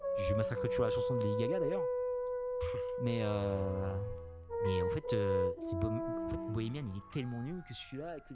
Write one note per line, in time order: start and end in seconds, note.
0.00 0.53 C#5
0.53 4.49 B4
4.49 5.02 A#4
5.03 5.57 B4
5.57 6.63 E4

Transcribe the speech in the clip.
Je massacre toujours la chanson de Lady Gaga d'ailleurs. mais euh, mais en fait, euh, c'est en fait Bohemian, il est tellement nul que celui-là, avec